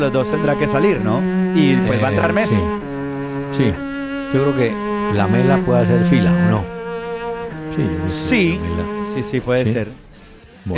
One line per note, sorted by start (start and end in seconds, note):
0.00 0.94 G#3
0.96 1.89 F#3
1.89 2.81 G#3
2.81 3.75 C#3
3.75 4.67 C#4
4.67 5.14 G#3
5.18 5.62 F#3
5.62 6.56 F3
6.57 7.50 A#3
7.51 8.43 D#3
8.43 9.37 G#3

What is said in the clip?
los dos tendrá que salir, ¿no? Y pues va a entrar Eh, Messi. Sí. Sí. Yo creo que la mela puede hacer fila, ¿o no? Sí, yo creo que Sí, Lamela- sí, sí, puede Sí. ser. Bueno.